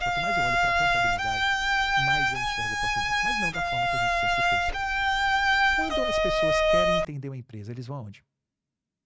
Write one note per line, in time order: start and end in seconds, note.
0.00 1.18 F5
1.18 2.35 G5
2.35 3.52 G#5
3.53 4.71 F5
4.73 5.89 G5
5.89 7.05 D#5